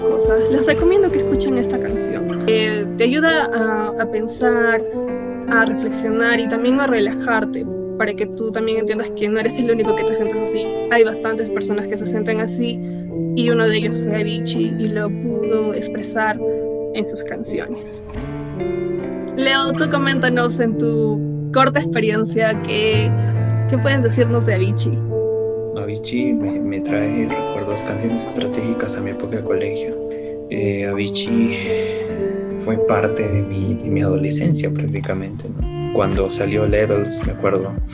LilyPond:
\new Staff \with { instrumentName = "tuba" } { \time 4/4 \tempo 4 = 55 a4 g4 f4 ais4 | a8 b8 c'2 fis4 | gis4 a4. g8 f4 | e2 gis4 a4 |
gis4 fis4 e4 d4 | e4 a,2 a4 | d'4 cis'4 b4 a4 | g4 a8 g8 a8 g,8 d4 | }